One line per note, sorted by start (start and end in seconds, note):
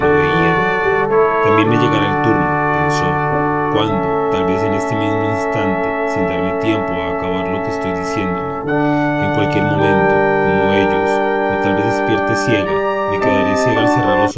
0.00 0.27 D3
0.00 1.10 F#4
0.00 9.75 A4
0.00 1.09 D5
0.28 0.56 E3
0.56 0.83 F#3
0.83 1.09 G3
1.09 1.64 A3
1.09 1.66 E4
1.09 1.64 C#5
1.65 3.30 D3
1.65 3.86 F#4
1.65 3.85 D5
3.32 3.84 D4
3.84 8.64 A3
3.84 8.67 C#4
3.84 8.67 E5
8.64 9.74 D3
8.64 12.67 D4
8.64 9.77 F#5
9.74 13.18 G3
9.74 12.13 A#4
9.74 12.65 G5
12.13 13.21 D5
12.65 13.75 G4
12.65 13.20 A#5
13.20 13.76 C4
13.20 13.75 D#5
13.20 14.30 A5
13.75 14.31 D4
13.75 14.30 F#4
13.75 14.02 D5
14.04 14.31 C5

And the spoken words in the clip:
no veían. También me llegará el turno, pensó, cuando, tal vez en este mismo instante, sin darme tiempo a acabar lo que estoy diciéndome, en cualquier momento, como ellos, o tal vez despierte ciega, me quedaré ciega al cerrar los